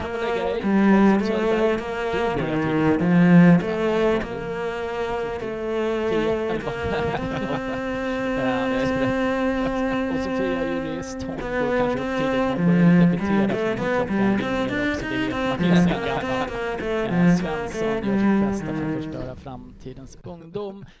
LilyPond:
\new Staff \with { instrumentName = "cello" } { \time 4/4 \tempo 4 = 100 ais4 g4 a4 ais4 | dis4 f4 a4 ais4~ | ais4 a2 ais4 | c'1~ |
c'2. b4 | c'4 f4 g8 a8 b8 g8 | c'8 d'8 dis'8 c'8 f8 ais8 c'8 ais8 | a8 f8 ais8 a8 g4 dis4 | }